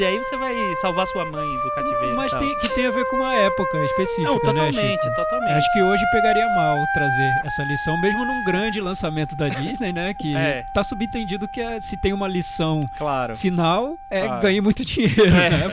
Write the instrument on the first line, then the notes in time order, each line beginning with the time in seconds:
flute
0.00 C5
1.34 D5
2.69 C5
4.03 A#4
4.73 D#5
5.40 F5
6.74 G5
7.45 G#5
8.75 G5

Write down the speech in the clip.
E aí você vai salvar sua mãe do cativeiro. Mas tem, que tem a ver com uma época específica, Não, né, totalmente, Chico? totalmente. Acho que hoje pegaria mal trazer essa lição, mesmo num grande lançamento da Disney, né? Que É. tá subentendido que é- se tem uma lição Claro. final, é Claro. ganhe muito dinheiro, né?